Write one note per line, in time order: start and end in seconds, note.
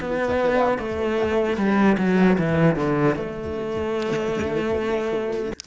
0.00 0.78 B3
0.78 1.57 A3
1.57 1.96 G3
1.98 2.37 F#3
2.38 2.76 E3
2.76 3.15 D3
3.15 5.52 A3